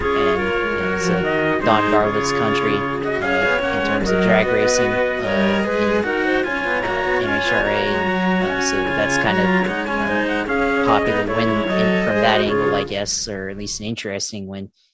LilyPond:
<<
  \new Staff \with { instrumentName = "trumpet" } { \time 4/4 \tempo 4 = 149 cis''2. dis''4 | c''4 cis''2~ cis''8 dis''8 | f''4 fis''4 dis''2~ | dis''2. fis''4 |
gis''4 ais''4 gis''4 ais''4~ | ais''4 gis''2 ais''4 | fis''8 gis''4 fis''8 f''4 dis''4 | cis''4 dis''2 cis''4 | }
  \new Staff \with { instrumentName = "clarinet" } { \time 4/4 gis'4 ais'2. | gis'1 | cis''2 ais'4 b'4~ | b'4 cis''4 b'4 ais'8 c''8 |
cis''1~ | cis''1~ | cis''4 c''4 gis'2 | cis''2 c''4 gis'4 | }
  \new Staff \with { instrumentName = "cello" } { \time 4/4 f'2 fis'2 | dis'4 f'2~ f'8 fis'8 | gis'4 cis'4 fis'2~ | fis'4 ais'4 gis'4 fis'4 |
f'4 fis'4 f'4 fis'4~ | fis'2 f'4 fis'8 f'8 | dis'8 cis'8 dis'4 cis'4. dis'8 | e'4 a'4 gis'8 fis'8 f'4 | }
  \new Staff \with { instrumentName = "cello" } { \time 4/4 cis'4 ais8 gis8 fis8 f8 dis4 | gis4 cis2. | cis'8 b8 ais8 gis8 fis4 b4~ | b4 g4 gis4 dis'4 |
cis'8 b8 ais8 b8 cis'8 b8 ais8 gis8 | fis4 cis'4 cis4 fis4 | gis2 cis'4. b8 | a8 gis8 fis4 gis4 cis4 | }
>>